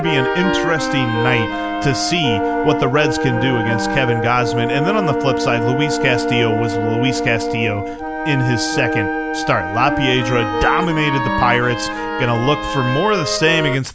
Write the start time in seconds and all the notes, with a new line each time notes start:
0.00 D#4 G4 A#4 G5
0.40 D4 F4
0.73 C4 D#4 C5
1.13 A#3
1.46 G#3 F5
2.19 A#3 D4 A#4
2.89 D#3 D#4 G5
3.28 F3
3.64 G3
4.02 D#3
4.36 A#3 D4 F5
7.97 D#4 G5
8.70 D#3
9.42 D#4
9.80 D4
10.14 C4 D#5 G#5
10.50 A#3
10.88 G#3 C#5 A#5
11.23 G3
11.58 G#3 C5 G#5
11.95 A#4
12.33 C5
13.02 G#4 D#5
13.39 F#4 A#4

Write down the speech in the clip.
be an interesting night to see what the Reds can do against Kevin Gausman. And then on the flip side, Luis Castillo was Luis Castillo in his second start. La Piedra dominated the Pirates. Going to look for more of the same against